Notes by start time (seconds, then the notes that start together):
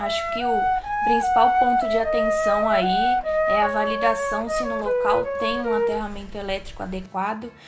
0.00 E5
0.39 F#5
0.83 G#5
1.21 F#5
1.81 E5
2.02 D#5
2.62 E5
2.81 F#5
3.23 D#5
3.62 C#5
4.46 D#5
4.63 C#5
4.85 B4
5.23 C#5
5.63 A#4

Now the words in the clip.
Acho que o principal ponto de atenção aí é a validação se no local tem um aterramento elétrico adequado,